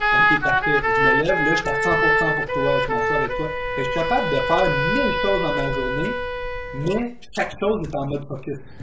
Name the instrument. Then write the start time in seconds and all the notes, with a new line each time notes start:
oboe
0.00 G#4
0.41 F#4
0.61 G#4
0.82 A4
1.27 G#4
1.64 A4
2.48 B4
2.88 A4
3.28 B4